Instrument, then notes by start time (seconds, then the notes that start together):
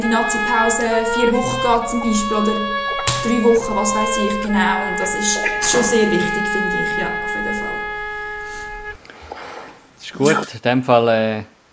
oboe
0.01 G#4
0.89 A#4
1.32 C5
1.81 C#5
3.60 C5
4.47 G#4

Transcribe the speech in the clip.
die Nazi-Pause vier Wochen geht zum Beispiel oder drei Wochen, was weiß ich genau. Und das ist schon sehr wichtig, finde ich, ja, auf jeden Fall. Das ist gut, in dem Fall äh